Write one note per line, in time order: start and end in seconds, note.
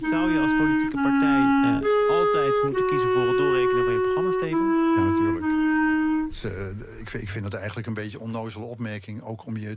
0.00 0.90 D#4
0.92 1.81 C#4
1.81 2.71 G#4
2.71 4.48 F#4
4.48 5.38 E4
5.38 6.27 D#4